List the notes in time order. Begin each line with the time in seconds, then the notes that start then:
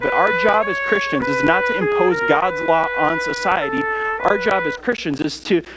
0.00 B4
0.60 C#5
1.20 B4
1.81 G#4
2.09 A#4
2.41 B4
3.60 A4
4.18 B4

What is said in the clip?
But our job as Christians is not to impose God's law on society. Our job as Christians is to,